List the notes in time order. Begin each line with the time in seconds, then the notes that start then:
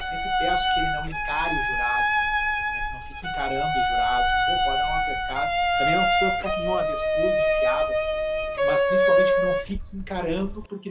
0.00 F#5
1.11 G#5
3.23 F#5
5.34 F5
6.45 D#5
8.57 C#5